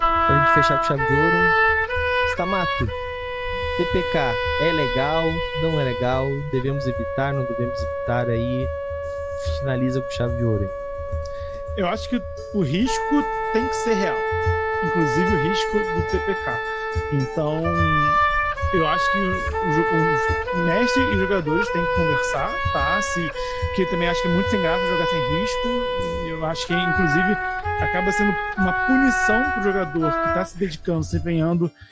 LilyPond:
\new Staff \with { instrumentName = "oboe" } { \time 4/4 \tempo 4 = 63 e'4 a'4 b'8 cis''8 b'4~ | b'2. cis''4~ | cis''1~ | cis''4. a'2~ a'8~ |
a'2~ a'8 d''4 cis''8~ | cis''8 a'4 b'4 ais'16 b'8. cis''8~ | cis''8 b'2.~ b'8 | fis'4 gis'4 fis'4. e'8 | }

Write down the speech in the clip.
pra gente fechar com chave de ouro. Stamato, TPK é legal, não é legal, devemos evitar, não devemos evitar aí. Finaliza com chave de ouro. Aí. Eu acho que o risco tem que ser real, inclusive o risco do TPK. Então, eu acho que o, o, o, mestre e os jogadores têm que conversar, tá? Se, porque também acho que é muito sem graça jogar sem risco. Eu acho que, inclusive, acaba sendo uma punição pro jogador que tá se dedicando, se empenhando,